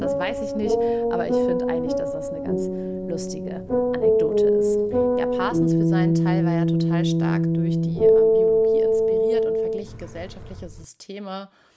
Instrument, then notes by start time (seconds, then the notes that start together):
tuba
0.00 C#4
0.65 A#3
1.28 B3
1.86 C#4
2.46 F#3
3.69 B3
4.00 A3
4.29 G#3
4.91 B3
5.50 E3
7.98 A3